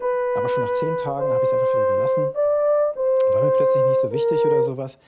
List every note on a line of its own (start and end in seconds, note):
0.00 1.17 B4
1.17 2.34 C5
2.34 2.93 D5
2.96 4.10 C5
4.10 4.69 A#4